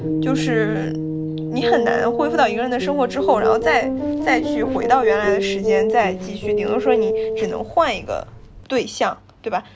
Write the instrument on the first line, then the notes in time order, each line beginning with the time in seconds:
tuba
0.00 D#3
1.59 A#3
2.78 F#3
3.18 G3
3.39 A3
3.61 A#3
3.80 C4
3.99 D4
4.19 D#4
4.42 D4
4.64 C4
4.81 A#3
5.00 A3
5.24 G3
5.62 A3
6.01 F#3
6.42 G#3
6.83 A3